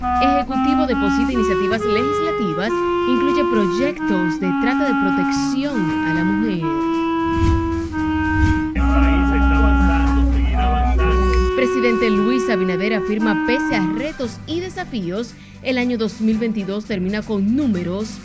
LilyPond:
\new Staff \with { instrumentName = "clarinet" } { \time 4/4 \tempo 4 = 137 b4 c'4 cis'4 fis'4 | gis'2 f'2~ | f'4 dis'4 cis'2~ | cis'4 dis'2 e'4~ |
e'2 dis'2 | cis'1 | b4 fis'2.~ | fis'2 dis'2 | }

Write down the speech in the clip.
Ejecutivo deposita iniciativas legislativas, incluye proyectos de trata de protección a la mujer. El país está avanzando, seguirá avanzando. Presidente Luis Abinader afirma pese a retos y desafíos, el año 2022 termina con números